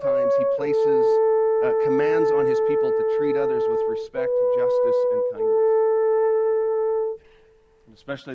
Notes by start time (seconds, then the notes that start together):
0.00 C#5
0.58 A4
4.14 B4
5.36 A4